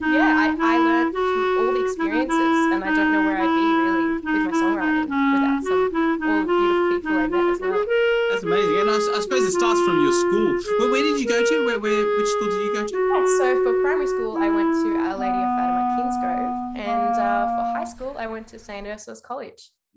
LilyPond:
\new Staff \with { instrumentName = "clarinet" } { \time 4/4 \tempo 4 = 107 dis'4 e'4 fis'4. e'16 dis'16 | e'4 dis'4 e'4. dis'8 | e'8 dis'8 cis'4 fis'8 e'8 dis'8 f'8~ | f'8 dis'8 f'8 fis'16 gis'16 ais'4 gis'4~ |
gis'8 fis'8 f'2 gis'4 | ais'4 gis'2 fis'4~ | fis'4. e'4. b4~ | b2 ais2 | }